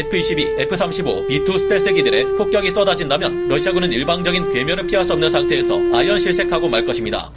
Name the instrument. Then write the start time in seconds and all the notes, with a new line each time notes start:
viola
0.00 A4
0.79 G4
3.19 F4
4.01 G4
4.80 F4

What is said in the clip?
F-22, F-35, B-2 스텔스기들의 폭격이 쏟아진다면 러시아군은 일방적인 괴멸을 피할 수 없는 상태에서 아연 실색하고 말 것입니다.